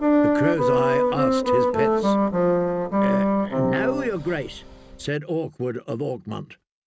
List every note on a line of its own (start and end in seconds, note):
0.00 0.56 D4
0.56 1.15 B3
1.15 1.43 C4
1.43 1.72 B3
1.72 2.01 A3
2.01 2.30 G3
2.31 2.89 F3
2.90 3.48 G3
3.49 4.07 C3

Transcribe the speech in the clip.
The crow's eye asked his pets. Uh, no, your grace, said Orkwood of Orkmont.